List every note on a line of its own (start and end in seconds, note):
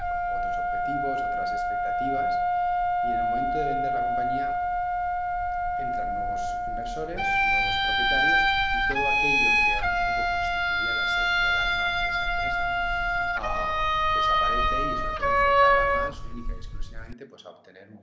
0.00 7.16 F5
7.16 8.94 G5
8.94 9.82 G#5
9.82 13.40 F5
13.42 15.20 D#5
15.20 16.09 C#5